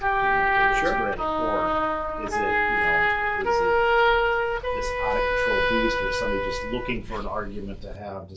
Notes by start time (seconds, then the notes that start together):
0.00 G4
1.17 D#4
2.31 G#4
3.44 A#4
4.63 B4